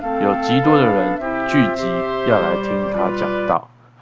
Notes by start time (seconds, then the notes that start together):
0.00 A3 C4 A4 F5
0.61 B3 D4
1.16 C4 E4 G4 E5
1.47 F4
1.77 G4 C5
2.36 G3 D5
2.93 F4 B4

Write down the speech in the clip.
有极多的人聚集要来听他讲道。